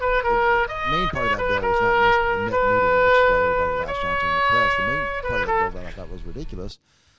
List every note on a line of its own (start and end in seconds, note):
0.00 0.23 B4
0.23 0.67 A#4
0.67 1.13 D#5
1.14 1.37 C#5
1.37 1.60 B4
1.62 2.51 A#4
2.51 3.86 B4
3.86 5.23 C#5
5.23 5.46 B4
5.46 5.69 A4